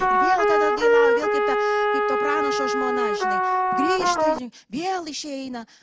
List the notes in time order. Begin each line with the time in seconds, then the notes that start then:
0.00 F#4
0.38 G#4
0.80 A#4
1.22 G#4
3.20 F#4
4.01 F4
4.16 D#4